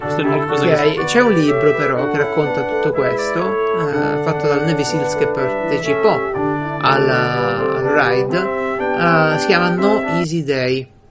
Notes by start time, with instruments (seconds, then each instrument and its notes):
0.00 tuba D3, trombone D4, horn F#4, trumpet A4
0.22 trombone E4, horn G4
0.47 tuba D4, trombone F#4, horn A4
0.70 tuba C#4, trombone E4
0.96 tuba B3, trombone F#4, horn B4, trumpet D5
1.22 trombone G4
1.46 tuba A3, horn C#5, trumpet E5
1.72 horn B4
1.93 tuba D4, trombone F#4, horn A4, trumpet F#5
2.19 tuba C#4, trombone E4
2.42 tuba B3, trombone D4, horn B4
2.69 tuba A3
2.92 tuba G#3, trombone E4, trumpet E5
3.17 trumpet D5
3.38 tuba A3, horn A4, trumpet C#5
3.90 tuba D3, trombone D4, trumpet F#5
4.37 tuba D4
4.62 tuba C#4
4.88 tuba B3, horn B4
5.13 tuba A3
5.36 tuba G3, trumpet E5
5.60 tuba E3
5.82 tuba A3, trombone C#4, horn A4
6.10 horn G4
6.34 tuba D3, trombone D4, trumpet D5
6.60 horn E4
6.81 trombone A3, horn F#4
7.30 tuba G3, trombone B3, horn G4
7.56 tuba A3, trombone C4
7.80 tuba B3, trombone D4
8.02 tuba G3, trombone B3
8.27 tuba C4, trombone C4, trumpet E5
8.77 tuba B3, trombone D4, trumpet G5
9.02 trombone C4
9.27 trombone D4
9.77 tuba C4, trombone C4, trumpet E5
10.02 trombone D4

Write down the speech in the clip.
Questa è l'unica okay. cosa che so. C'è un libro però che racconta tutto questo, eh, fatto dal Navy Seals che partecipò al, al ride. Uh, si chiama No Easy Day.